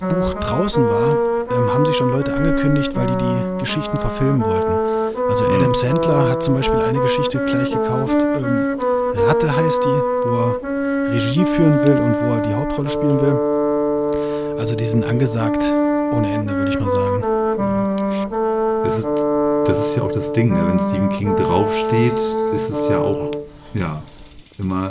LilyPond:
\new Staff \with { instrumentName = "bassoon" } { \time 4/4 \tempo 4 = 82 fis8 gis8 ais4 b4 cis'4 | fis4 gis4 a4 b4 | e4 a8 b8 cis'8 a8 d'8 cis'8 | b8 ais8 b4. cis'4 d'8~ |
d'4. d2~ d8~ | d4 d'4. cis'8 b8 a8 | g4 a4 d2 | g4 a2 d4 | }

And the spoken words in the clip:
Buch draußen war, ähm, haben sich schon Leute angekündigt, weil die die Geschichten verfilmen wollten. Also mhm. Adam Sandler hat zum Beispiel eine Geschichte gleich gekauft. Ähm, Ratte heißt die, wo er Regie führen will und wo er die Hauptrolle spielen will. Also die sind angesagt ohne Ende, würde ich mal sagen. Ja. Es ist, das ist ja auch das Ding, ne? wenn Stephen King draufsteht, ist es ja auch ja, immer